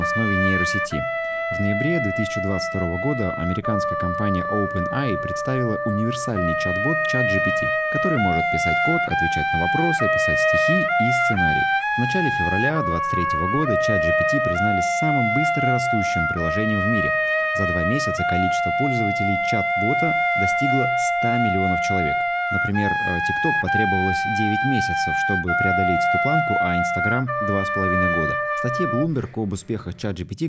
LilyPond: \new Staff \with { instrumentName = "trumpet" } { \time 4/4 \tempo 4 = 66 d''4 e''2. | d''2. dis''4~ | dis''4 f''4 g''4 dis''4 | f''8 g''8 gis''4 cis''4 dis''4 |
f''2 dis''2 | f''1~ | f''4 gis''4 g''2 | f''2 d''2 | }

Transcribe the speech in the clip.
основе нейросети. В ноябре 2022 года американская компания OpenAI представила универсальный чат-бот ChatGPT, который может писать код, отвечать на вопросы, писать стихи и сценарий. В начале февраля 2023 года ChatGPT признали самым быстро растущим приложением в мире. За два месяца количество пользователей чат-бота достигло 100 миллионов человек– Например, э, TikTok потребовалось 9 месяцев, чтобы преодолеть эту планку, а Instagram– 2,5 года. В статье Bloomberg об успехах ChatGPT